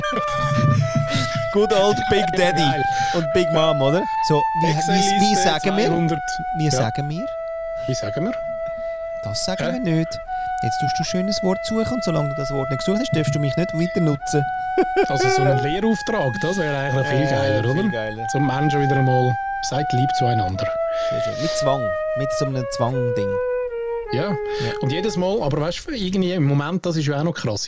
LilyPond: \new Staff \with { instrumentName = "flute" } { \time 4/4 \tempo 4 = 76 d''4 e''4 fis''4 g''4 | e''4 a''4 g''4 fis''4~ | fis''4 e''2.~ | e''4 fis''4 e''2~ |
e''2 fis''2 | gis''2. g''4~ | g''4 fis''4 e''4 dis''4~ | dis''8 cis''8 b'4 ais'8 gis'4. | }